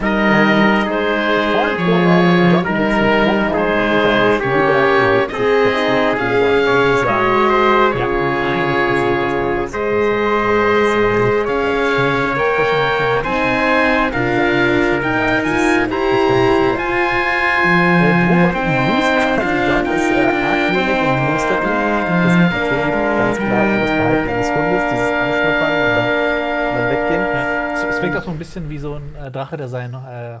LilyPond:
<<
  \new Staff \with { instrumentName = "oboe" } { \time 4/4 \tempo 4 = 68 dis''4 c''4 cis''4 ais'4 | c''4 cis''4 dis''4 f''4 | dis''4 cis''2 dis''4~ | dis''4 f''4 g''4 gis''4 |
f''4 g''8 gis''8 ais''4 gis''4~ | gis''4 g''4 f''8 g''4.~ | g''8 f''2 g''4 f''8~ | f''1 | }
  \new Staff \with { instrumentName = "trumpet" } { \time 4/4 ais'4 gis'2 ais'4 | gis'4 g'4 gis'4. cis''8~ | cis''8 c''8 gis'2 c''4~ | c''4 cis''2 c''4 |
ais'2 c''2~ | c''2~ c''8 ais'4 c''8~ | c''4. ais'2~ ais'8~ | ais'1 | }
  \new Staff \with { instrumentName = "horn" } { \time 4/4 dis'2 f'4 dis'4~ | dis'4 cis'4 gis'8 dis'8 gis'4 | fis'4 f'2 gis'4~ | gis'2 ais'4 dis'4 |
f'4 dis'8 f'8 g'4 f'4~ | f'4 dis'4 f'4. dis'8~ | dis'4. d'4 dis'4 d'8~ | d'1 | }
  \new Staff \with { instrumentName = "cello" } { \time 4/4 g4 gis4 f4 g4 | gis4 ais4 c'4 cis'4 | gis4 cis2 gis4~ | gis4 cis'4 ais4 c'4 |
d'4 dis'4 e'4 f'4 | f4 c'4 d'8 dis'8 d'8 c'8 | ais8 gis8 f8 ais8 gis8 g8 dis8 ais8~ | ais1 | }
>>